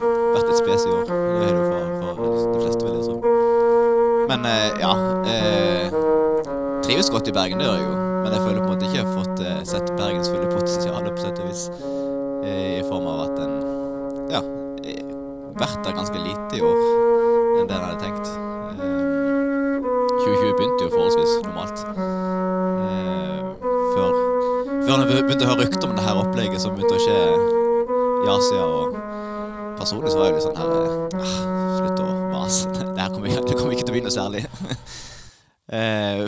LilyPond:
\new Staff \with { instrumentName = "bassoon" } { \time 4/4 \tempo 4 = 56 ais4 f4 ais,4 ais4 | gis8 fis8 f8 dis8 cis4 fis4~ | fis4 f2 cis4~ | cis2~ cis8 gis4 ais8~ |
ais8 gis4 cis'4 b4 ais8 | gis8 fis4. b4 cis'4 | fis4 ais4 b4 gis4 | dis8 e8 fis2 b,4 | }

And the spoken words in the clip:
vært et spesiår. Det har det jo for, for, de fleste, vil jeg tro. Men eh, ja eh, Trives godt i Bergen, det gjør jeg jo. Men jeg føler på en måte ikke jeg har fått eh, sett Bergens fulle potensial på sett og vis. I form av at en ja, vært der ganske lite i år enn det en hadde tenkt. 2020 begynte jo forholdsvis normalt. før før jeg begynte å høre rykter om det her opplegget som begynte å skje i Asia. og Personlig så var jeg jo litt sånn her ah, Slutt å vase. Det her kommer, det kommer ikke til å bli noe særlig. Jeg